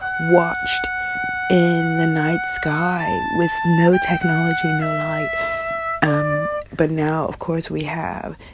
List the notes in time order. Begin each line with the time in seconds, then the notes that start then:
0.00 F#5
2.99 A5
3.91 G5
4.21 F#5
4.81 E5
6.05 D5